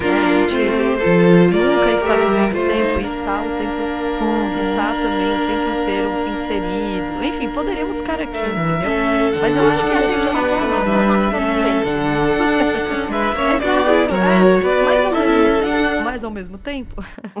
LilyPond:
<<
  \new Staff \with { instrumentName = "violin" } { \time 4/4 \tempo 4 = 119 ais'4 c''2 d''4 | e''4 f''2.~ | f''1~ | f''1~ |
f''8 e''2 fis''4.~ | fis''4. e''2 fis''8~ | fis''2 e''4 d''4 | cis''4 d''4 e''4 fis''4 | }
  \new Staff \with { instrumentName = "violin" } { \time 4/4 f'4. g'8 a'4 ais'4~ | ais'4 c''4 ais'2~ | ais'1~ | ais'1~ |
ais'4. a'2~ a'8~ | a'8 b'2 a'4.~ | a'2 b'8 cis''8 fis'8 gis'8 | ais'4 b'4 a'2 | }
  \new Staff \with { instrumentName = "viola" } { \time 4/4 d'4 c'4 f'2 | g'4 f'8 dis'8 d'2~ | d'1~ | d'1~ |
d'4. cis'4 d'4.~ | d'2~ d'8 cis'4 d'8~ | d'2~ d'8 cis'8 d'8 e'8 | fis'2 e'4 d'4 | }
  \new Staff \with { instrumentName = "cello" } { \time 4/4 ais4 a4 f4 ais4 | a8 g8 a4 ais2~ | ais1~ | ais1~ |
ais8 a8 e8 a4 d4 d'8 | cis'8 b8 a8 g4 a4 d8~ | d8 d'4 cis'8 gis8 ais8 b4 | fis4 b4 cis'4 d'4 | }
>>